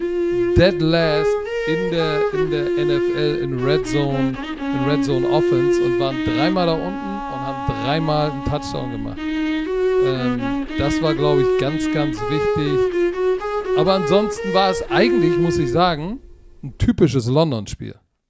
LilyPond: \new Staff \with { instrumentName = "viola" } { \time 4/4 \tempo 4 = 121 f'2 gis'4 ais'4 | gis'8. fis'16 f'2~ f'16 fis'8 dis'16~ | dis'16 c'8 cis'16 dis'16 cis'4 f'4.~ f'16~ | f'16 dis'4 cis'2~ cis'8.~ |
cis'2~ cis'8 dis'4 fis'8~ | fis'8 b8 cis'8 dis'8. e'16 fis'4 dis'8~ | dis'8 gis'4 fis'8 f'8 fis'8 gis'8 fis'8 | gis'4 ais'4 f'2 | }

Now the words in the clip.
dead last in der, in der NFL in Red Zone, in Red Zone Offense und waren dreimal da unten und haben dreimal einen Touchdown gemacht. Ähm, das war, glaube ich, ganz, ganz wichtig. Aber ansonsten war es eigentlich, muss ich sagen, ein typisches London-Spiel.